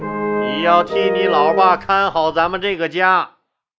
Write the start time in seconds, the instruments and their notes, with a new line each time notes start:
0.00 tuba G#3, trombone G#3, horn D#4, trumpet C5
0.87 tuba G3, trombone A#3, horn G4, trumpet D#5